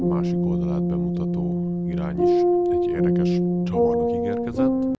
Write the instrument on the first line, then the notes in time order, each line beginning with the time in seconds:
tuba
0.00 F3
2.17 F4
2.95 F3
3.73 A#3
4.56 C4